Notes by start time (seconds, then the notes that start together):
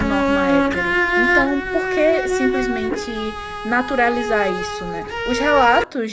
0.00 C#4
0.74 F4
1.44 F#4
2.94 G#4
5.10 A#4